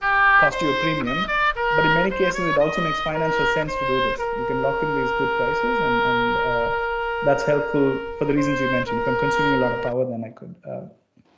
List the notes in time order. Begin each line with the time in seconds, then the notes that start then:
0.01 G4
0.51 C5
1.06 D#5
1.27 D5
1.55 A#4
2.10 C5
2.33 C#5
2.59 D#5
3.13 A#4
3.67 C5
4.18 A#4
8.36 C5
8.86 A#4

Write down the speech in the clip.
cost you a premium. But in many cases it also makes financial sense to do this. You can lock in these good prices and and uh, that's helpful for the reasons you mentioned. If i'm consuming a lot of power then i could uh,